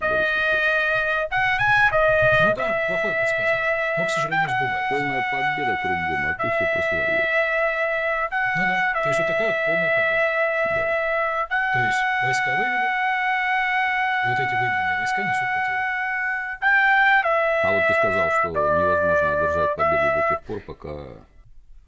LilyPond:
\new Staff \with { instrumentName = "trumpet" } { \time 4/4 \tempo 4 = 94 dis''2 fis''8 gis''8 dis''4 | e''2~ e''8. g''16 fis''4~ | fis''2 e''2~ | e''4 fis''4 e''2~ |
e''2 fis''2~ | fis''1~ | fis''2 g''4 e''4~ | e''4 d''2 e''4 | }